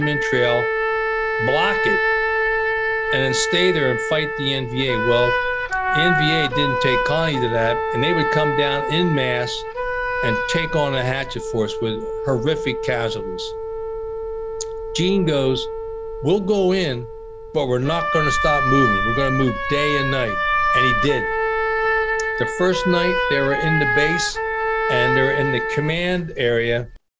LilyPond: \new Staff \with { instrumentName = "oboe" } { \time 4/4 \tempo 4 = 74 a'1~ | a'2 b'4 fis'4 | b'4 a'2. | b'2 a'2~ |
a'1~ | a'2 d''2 | cis''4 d''4 a'2 | b'4 gis'4 a'2 | }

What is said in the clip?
Minh Trail, block it, and then stay there and fight the NVA. Well, NVA didn't take Connie to that, and they would come down in mass and take on a hatchet force with horrific casualties. Gene goes, We'll go in, but we're not going to stop moving. We're going to move day and night. And he did. The first night they were in the base and they're in the command area.